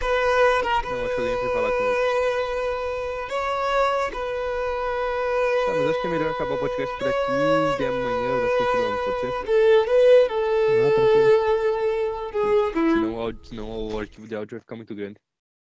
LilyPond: \new Staff \with { instrumentName = "violin" } { \time 4/4 \tempo 4 = 146 b'4. ais'8 b'2~ | b'1 | cis''2 b'2~ | b'1~ |
b'4 cis''2 b'4~ | b'2. a'4 | b'4 a'2.~ | a'2 gis'4 e'4 | }